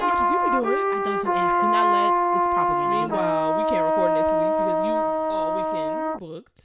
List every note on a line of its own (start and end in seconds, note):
0.00 0.62 F4
0.64 1.25 G4
1.25 3.09 F4
3.09 6.19 D#4